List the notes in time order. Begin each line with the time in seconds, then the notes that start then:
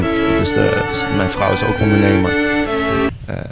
0.00 C#4 E4 A4 E5
0.43 D4 F#5
0.91 C#4
1.33 B3 B4 G5
1.78 C#4 E4 A4
2.23 D4 F#5
2.66 A3 C#4 E5
2.89 G4